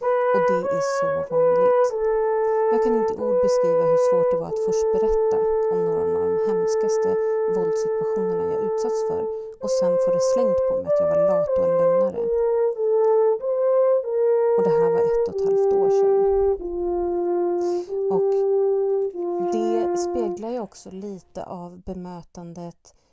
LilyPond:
\new Staff \with { instrumentName = "horn" } { \time 4/4 \tempo 4 = 94 b'4 cis''4 b'4 a'4~ | a'4 b'2 a'4~ | a'1~ | a'2. c''4~ |
c''4 d''4 c''4 ais'4 | a'4 c''4 ais'2 | g'2 f'2 | g'2 f'2 | }